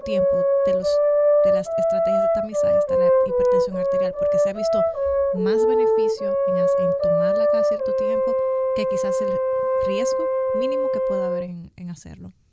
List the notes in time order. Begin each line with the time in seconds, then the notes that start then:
0.00 C#5
0.82 D5
1.65 E5
2.51 D5
2.87 C5
3.28 B4
3.71 C#5
4.13 D5
4.54 E5
4.94 C#5
5.35 A4
6.17 C#5
6.99 D5
7.79 C5